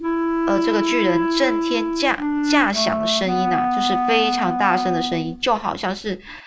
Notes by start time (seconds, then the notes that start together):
0.00 E4
2.16 D4
2.71 A3
3.24 B3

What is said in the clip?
而这个巨人震天价价响的声音呢，就是非常大声的声音，就好像是